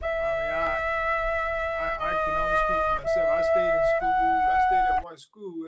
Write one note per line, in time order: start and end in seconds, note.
0.01 1.98 E5
1.98 2.98 D#5
3.03 4.00 E5
4.00 5.00 F#5